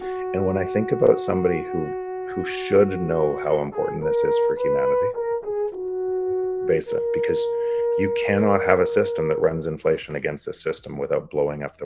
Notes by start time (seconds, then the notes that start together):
0.00 F#4
3.71 G#4
4.02 A#4
4.56 B4
5.14 A#4
5.43 G#4
5.72 F#4
6.85 A#4